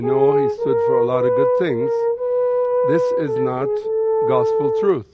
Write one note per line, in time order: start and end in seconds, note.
0.02 0.57 G#4
0.58 1.10 A#4
1.10 1.65 B4
1.65 2.17 A#4
2.17 3.26 B4
3.26 3.53 A4
3.57 3.81 G#4
3.81 4.90 A4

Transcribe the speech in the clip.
know he stood for a lot of good things, this is not gospel truth,